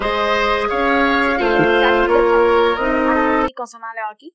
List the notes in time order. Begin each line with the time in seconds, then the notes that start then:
0.00 G#3 G#4 C5 D#5
0.69 C#4 C#5 F5
1.37 A3 F4 C5
2.07 A#3 A#4 C#5
2.75 C4 D#4 D#5
3.14 A4